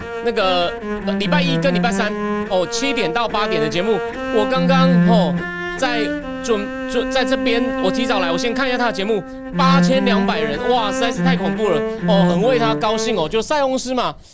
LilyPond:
\new Staff \with { instrumentName = "cello" } { \time 4/4 \tempo 4 = 145 ais4 c'8 ais8 gis8 g8 f8 e8 | f8 g8 gis4 ais2 | a4 ais4 c'4 f4~ | f4 f'4 d'4 c'4~ |
c'1~ | c'2. f4 | g4 a8 b8 c'4 f8 g8 | a4 f4 d4 a4 | }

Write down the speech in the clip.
那个礼拜一跟礼拜三哦，七点到八点的节目，我刚刚哦在准准在这边，我提早来，我先看一下他的节目，八千两百人，哇，实在是太恐怖了哦，很为他高兴哦，就塞翁失马，